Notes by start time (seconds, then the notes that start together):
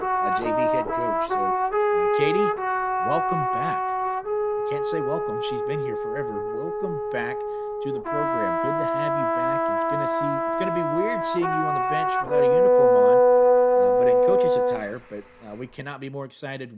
0.00 F#4
0.43 D#4
0.88 E4
1.29 F#4
1.71 G#4
2.56 F#4
4.24 G#4
8.04 E4
11.41 F#4
12.26 B3